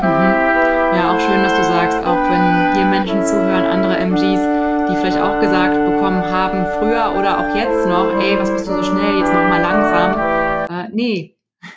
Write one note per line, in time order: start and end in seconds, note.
0.00 0.51 C4
0.00 2.04 E4
0.00 0.98 G4
0.00 1.01 E5
0.52 1.03 B3
0.98 2.03 A3
0.98 2.00 C5
0.98 2.03 F#5
2.03 3.04 B3
2.03 3.05 D4
2.03 3.05 B4
2.03 3.05 G5
3.04 4.06 C#4
3.04 4.07 E4
3.04 9.15 A4
3.04 4.09 E5
4.08 5.08 D4
4.08 7.65 D4
4.08 7.13 F#5
5.08 6.10 D3
6.11 7.63 D4
7.13 7.62 G5
7.62 8.11 A3
7.62 8.66 E4
7.62 8.64 C5
8.11 8.62 G3
8.64 9.15 F#3
8.64 9.68 D4
8.64 10.67 D5
9.16 9.67 E3
9.16 9.67 G4
9.67 10.17 D3
9.67 10.67 A3
9.67 10.16 F#4
10.16 10.67 E3
10.16 10.67 G4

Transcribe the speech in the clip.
Mhm. Ja, auch schön, dass du sagst, auch wenn hier Menschen zuhören, andere MGs, die vielleicht auch gesagt bekommen haben, früher oder auch jetzt noch, ey, was bist du so schnell, jetzt mach mal langsam. Äh, nee,